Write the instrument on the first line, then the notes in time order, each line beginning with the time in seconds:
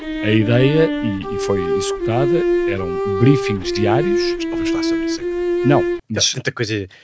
viola
0.00 D#4
0.39 D4
1.22 G4
1.99 F4
2.76 G4
3.63 F4
4.38 E4
5.20 F4